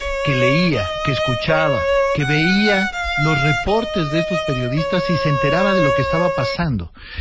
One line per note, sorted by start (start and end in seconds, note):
0.00 0.72 C#5
0.72 1.45 D#5
1.46 2.19 C#5
2.19 2.92 F#5
2.92 3.65 F5
3.67 4.76 D#5
4.76 6.57 C#5